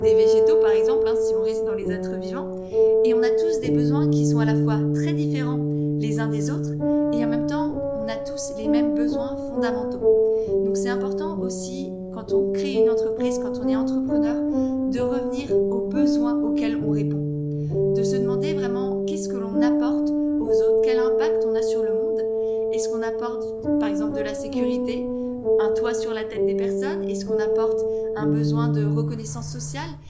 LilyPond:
\new Staff \with { instrumentName = "tuba" } { \time 4/4 \tempo 4 = 66 a2 fis4 a4 | d2.~ d8 d'8~ | d'8 cis'4 d'8 cis'8 b8 a8 g8~ | g8 fis4 g8 a8 b8 c'8 d'8 |
c'8 b8 g8 d'4 d4 g8~ | g4. d'4 a4.~ | a2 d'8 cis'8 b4 | a4 g4 a4 d4 | }